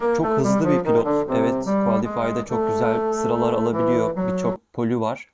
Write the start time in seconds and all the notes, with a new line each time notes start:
0.00 A#3
0.22 A3
0.42 G3
0.62 F3
0.84 D#3
1.03 D3
1.27 C3
1.65 G3
2.03 G#3
2.49 A3
3.71 E3
4.15 F#3